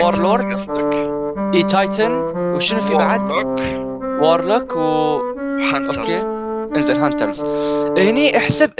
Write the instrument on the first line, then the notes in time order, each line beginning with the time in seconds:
bassoon
0.00 G3
0.66 D3
1.34 G3
1.99 E3
2.32 F3
2.67 G3
3.33 C3
3.99 C4
4.67 B3
5.34 C#4
6.01 A3
6.69 D4
7.36 D3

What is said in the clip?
warlord قصدك؟ اي Titan وشنو في بعد؟ Warlock Warlock و Hunters okay. إنزين Hunters هني احسب